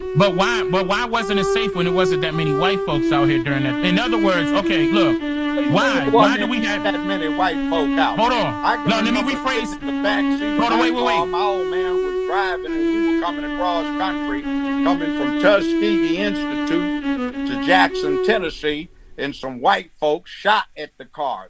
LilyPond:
\new Staff \with { instrumentName = "viola" } { \time 4/4 \tempo 4 = 104 fis'2 g'4 fis'4 | g'4 e'4 d'4 e'8 d'8 | e'4 d'4 cis'4 d'4~ | d'4 cis'4 d'2~ |
d'4 cis'4 d'8 e'8 fis'4~ | fis'2 e'4 d'4~ | d'4 cis'4 d'4 e'4 | d'4. cis'16 b16 cis'4 fis'4 | }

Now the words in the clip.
But why but why wasn't it safe when there wasn't that many white folks out here during that? In other words, okay, look, What do you Why? Why do we have- that many white folk out? hold on. I No, let me rephrase. the back seat of Hold on, wait, wait, wait. My old man was driving, and we were coming across country, coming from Tuskegee Institute to Jackson, Tennessee, and some white folks shot at the car.